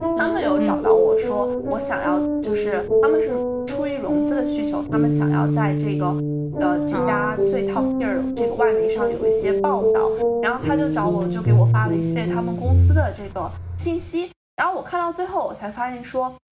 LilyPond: \new Staff \with { instrumentName = "tuba" } { \time 4/4 \tempo 4 = 147 e'4 d'4 a4 b4 | cis'4 d'4 gis4 a4 | b4 cis'4 d'2 | d1 |
d'4 b4 g4 c'4~ | c'8 ais8 a4 ais8 a8 g4 | a4 ais4 dis4 f4 | ais,4 e4 f4 f,4 | }